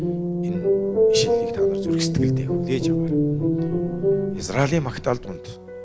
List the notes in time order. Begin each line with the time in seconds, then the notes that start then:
0.00 F3
0.62 G3
0.94 A3
1.26 A#3
1.56 G3
1.84 E3
2.16 C3
2.48 F3
2.80 E3
3.08 D3
3.40 E3
3.72 F3
4.01 G3